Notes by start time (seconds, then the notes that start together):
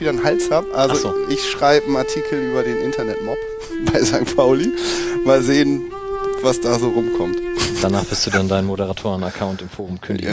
0.00 F4
0.55 G4
1.65 A4
3.70 E4
4.26 F4
5.90 G4
6.46 F4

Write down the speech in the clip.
wieder einen Hals hab. Also so. ich, ich schreibe einen Artikel über den Internetmob bei St. Pauli. Mal sehen, was da so rumkommt. Danach bist du dann deinen Moderatoren-Account im Forum kündigen.